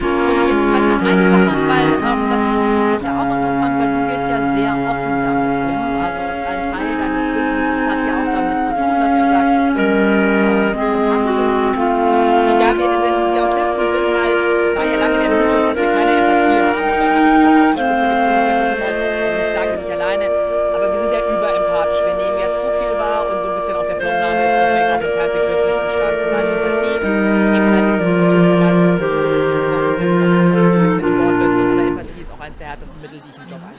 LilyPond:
<<
  \new Staff \with { instrumentName = "flute" } { \time 4/4 \tempo 4 = 60 cis''4 dis''2 f''4~ | f''2~ f''8. gis''4~ gis''16~ | gis''16 fis''8 f''4 dis''2 f''16~ | f''8. d''2 dis''4 f''16~ |
f''8. g''4 f''4 dis''4 d''16~ | d''1 | f''4 d''2 dis''4 | d''4 c''2 ais'4 | }
  \new Staff \with { instrumentName = "clarinet" } { \time 4/4 f'4 ais'8 fis'8 gis'2~ | gis'1~ | gis'4.~ gis'16 ais'4 gis'8 fis'8 f'16~ | f'4.~ f'16 ais'4. a'8 ais'16~ |
ais'4.~ ais'16 c''2 ais'16~ | ais'1 | c''4 ais'2.~ | ais'2~ ais'8 a'8 f'4 | }
  \new Staff \with { instrumentName = "clarinet" } { \time 4/4 cis'2 c'4 cis'4~ | cis'2~ cis'8. dis'4~ dis'16~ | dis'8. cis'2 c'4~ c'16~ | c'8. ais4 f'4 dis'4 f'16~ |
f'8. dis'4 c'4 f'4~ f'16~ | f'1~ | f'2. dis'4 | f'4 g'4 f'8. dis'16 d'4 | }
  \new Staff \with { instrumentName = "cello" } { \time 4/4 ais8 gis8 fis8 dis8 gis4 cis4~ | cis2 cis'8. c'4~ c'16~ | c'8. cis'4 g4 gis4 a16~ | a8. ais2 c'4 d'16~ |
d'8. dis'4 a2 ais16~ | ais1 | a4 ais4 a4 g4 | f4 dis4 f4 ais,4 | }
>>